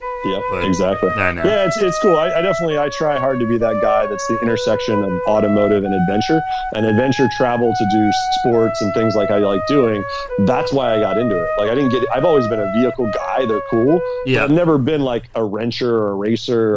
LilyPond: \new Staff \with { instrumentName = "flute" } { \time 4/4 \tempo 4 = 134 b'2 dis''4 e''4 | dis''4 e''4 cis''2 | d''4 cis''4 b'2 | e''4 fis''2 gis''4~ |
gis''4 fis''2 e''4~ | e''4 dis''4 cis''4 b'4 | e''4 dis''4 cis''4 dis''4 | e''4 dis''8 cis''4. b'4 | }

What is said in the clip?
Yep. But- exactly. I know. Yeah, it's it's cool. I, I definitely I try hard to be that guy that's the intersection of automotive and adventure and adventure travel to do sports and things like I like doing. That's why I got into it. Like I didn't get. I've always been a vehicle guy. They're cool. but Yeah. I've never been like a wrencher or a racer.